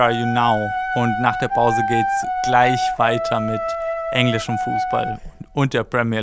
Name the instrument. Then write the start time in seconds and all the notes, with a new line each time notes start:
flute
0.00 F#5
1.48 G5
2.22 F#5
2.97 E5
4.44 F#5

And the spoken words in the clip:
Are You Now? Und nach der Pause geht's gleich weiter mit englischem Fußball und der Premier